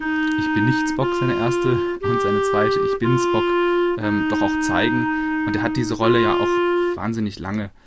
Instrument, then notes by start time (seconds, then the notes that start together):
clarinet
0.00 D#4
0.99 F4
2.00 G4
3.00 F4
3.99 D#4
5.99 F4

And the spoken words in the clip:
Ich bin nicht Spock, seine erste und seine zweite Ich bin Spock ähm, doch auch zeigen. Und er hat diese Rolle ja auch wahnsinnig lange